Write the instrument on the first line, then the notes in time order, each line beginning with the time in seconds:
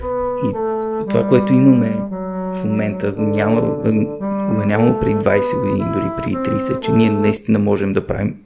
bassoon
0.00 B3
0.52 A3
1.04 G3
2.09 F#3
3.14 D3
4.19 G3
4.71 A3
5.25 B3
5.78 E4
6.31 C4
6.81 A3